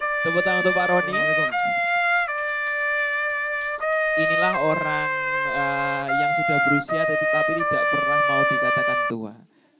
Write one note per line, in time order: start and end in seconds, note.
0.00 1.12 D5
1.12 1.50 D#5
1.51 2.27 F5
2.27 3.79 D5
3.79 4.53 D#5
4.53 6.04 C5
6.07 6.83 F5
6.88 7.58 D#5
7.58 9.10 D5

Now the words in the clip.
Tepuk tangan untuk Pak Roni. Assalamualaikum. Inilah orang uh, yang sudah berusia tapi tidak pernah mau dikatakan tua.